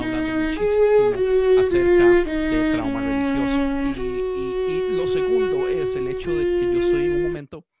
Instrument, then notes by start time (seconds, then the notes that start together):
viola
0.00 D#4
0.56 G#4
1.14 F#4
1.70 F4
2.25 D#4
2.81 C#4
3.96 F#4
6.24 F4